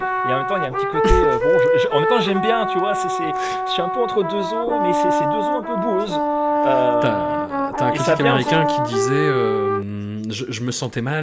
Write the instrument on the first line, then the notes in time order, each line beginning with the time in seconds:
trombone
0.00 F#4
0.73 G4
0.94 A4
1.40 B4
1.90 A4
2.25 G4
2.34 F#4
4.20 E4
4.69 D4
5.62 E4
6.08 D4
7.48 C#4
7.76 D4
7.96 E4
8.18 C#4
8.44 D4
8.91 G4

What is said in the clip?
et en même temps il y a un petit côté euh, bon je- je- en même temps j'aime bien tu vois c'est c'est je suis un peu entre deux eaux mais c'est c'est deux eaux un peu boueuses. Euh, T'as t'as un critique américain qui disait euh, je, je me sentais mal à